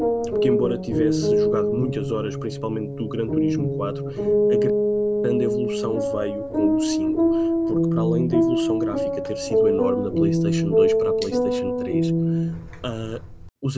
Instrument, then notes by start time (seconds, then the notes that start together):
tuba
0.00 A#3
0.31 G#3
0.60 F#3
0.91 D#3
1.21 G#3
1.79 C#3
3.28 D#3
3.57 C#3
4.17 G#3
5.92 C#4
6.53 D#4
7.16 E4
7.71 E3
8.32 E4
8.92 C#4
9.50 A3
9.78 B3
10.13 E3
10.70 A3
11.31 B3
11.89 E3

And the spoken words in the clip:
porque embora tivesse jogado muitas horas, principalmente do Gran Turismo 4, a grande evolução veio com o 5, porque para além da evolução gráfica ter sido enorme da PlayStation 2 para a PlayStation 3, uh, os